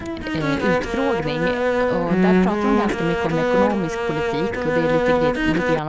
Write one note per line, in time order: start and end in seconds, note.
0.00 0.21 E4
0.21 0.41 D#4
0.41 0.60 C#4
0.60 0.81 B3
0.84 1.23 A#3
1.23 2.05 B3
2.09 2.47 F#3
2.47 2.89 G#3
2.92 3.30 A#3
3.30 3.70 B3
3.70 4.53 A#3
4.54 5.35 B3
5.35 5.55 D#4
5.57 5.78 B3